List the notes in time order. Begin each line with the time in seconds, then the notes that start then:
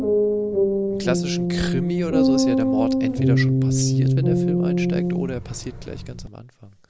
0.00 G#3
0.52 G3
1.04 F3
2.11 C4
3.17 C3
4.22 F3